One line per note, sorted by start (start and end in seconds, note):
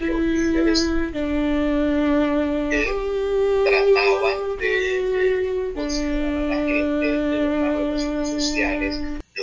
0.00 1.13 E4
1.13 2.85 D4
2.85 4.58 G4
4.59 5.74 F#4
5.74 9.20 D4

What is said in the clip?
los líderes que trataban de eh, considerar a la gente, de ver las relaciones sociales, de